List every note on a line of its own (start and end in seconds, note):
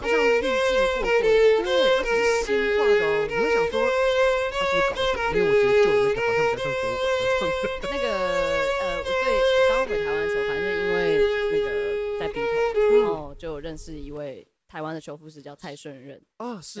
0.03 0.41 A#4
0.41 1.02 C5
1.02 1.22 A#4
1.22 1.63 A4
1.65 2.03 C5
2.03 2.44 A#4
2.46 3.28 G#4
3.29 3.70 A#4
3.71 4.51 C5
4.51 4.92 C#5
4.95 5.15 C5
5.15 5.33 A#4
5.33 6.15 G#4
6.15 6.56 A#4
6.56 7.80 C5
7.82 9.04 C#5
9.04 9.86 C5
9.87 12.33 G#4
12.34 12.74 A#4
12.74 13.15 G#4